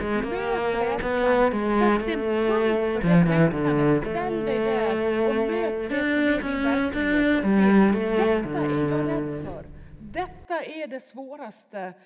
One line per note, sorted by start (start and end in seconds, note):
0.00 0.23 G#3
0.23 0.98 A#3
1.01 1.51 B3
1.51 2.00 G#3
2.00 3.01 A3
3.03 3.26 F3
3.26 3.51 E3
3.51 4.02 D3
4.04 5.90 A3
5.90 6.40 D4
6.41 6.92 C#4
6.93 7.43 D4
7.43 7.93 G3
7.93 8.44 A3
8.44 9.44 D3